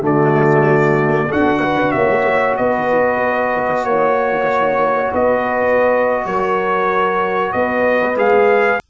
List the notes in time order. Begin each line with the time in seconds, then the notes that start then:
0.00 D3 A3 F#4 D5
1.28 D4 F#4 A4 F#5
1.62 B4
1.91 A#3 C#5 E5
2.56 B3 B4 D#5
3.84 A#3 C#5
5.11 B3 B4 D#5
6.25 F#3 A#4 C#5
7.52 B3 B4 D#5
8.15 G#3 G#4 F5